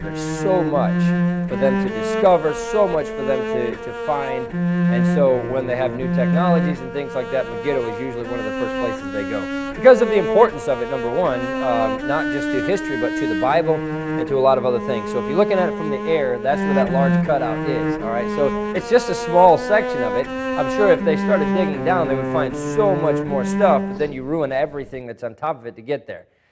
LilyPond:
\new Staff \with { instrumentName = "cello" } { \time 4/4 \tempo 4 = 80 dis4 f4 g8 a8 ais4 | a4 ais4 f4 ais,4 | f4 ais2 c'4 | cis'4 a4 ais4 c'4 |
d'4 dis'4 dis4 gis4~ | gis2 g8 f8 dis4 | gis4 ais4 b4 c'4 | g4 c4 d4 g4 | }